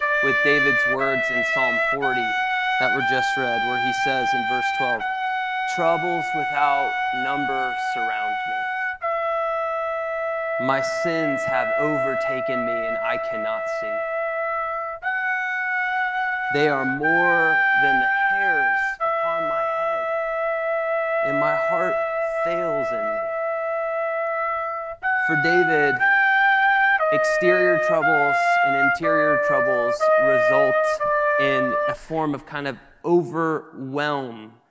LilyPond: \new Staff \with { instrumentName = "trumpet" } { \time 4/4 \tempo 4 = 60 d''4 e''4 fis''4 g''4~ | g''4 fis''2.~ | fis''4 e''2.~ | e''2. fis''4~ |
fis''4 g''2 e''4~ | e''1~ | e''4 fis''4 g''4 dis''4 | f''4 d''4 dis''4 d''4 | }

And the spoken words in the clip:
with David's words in Psalm 40 that were just read, where he says in verse 12, Troubles without number surround me. My sins have overtaken me, and I cannot see. They are more than the hairs upon my head, and my heart fails in me. For David, exterior troubles and interior troubles result in a form of kind of overwhelm.